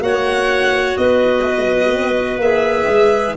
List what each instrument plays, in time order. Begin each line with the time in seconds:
0.00 tuba A#3, clarinet F#4 C#5, violin F#5
0.97 tuba B3, clarinet B4, violin D#5
2.37 tuba A#3, clarinet G#4, violin E5
2.87 tuba G#3